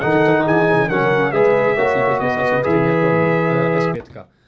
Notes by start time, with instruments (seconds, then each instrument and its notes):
0.00 tuba D#3, trombone D#4, horn A4, trumpet F#5
0.42 tuba E3, horn G#4, trumpet G#5
0.87 tuba F#3, trombone C#4, horn A#4, trumpet F#5
1.31 tuba G#3, trombone G#4, horn B4, trumpet E5
1.75 tuba A#3, trombone F#4, horn C#5
2.19 tuba B3, horn B4, trumpet D#5
2.63 tuba E3, trombone G#4, trumpet E5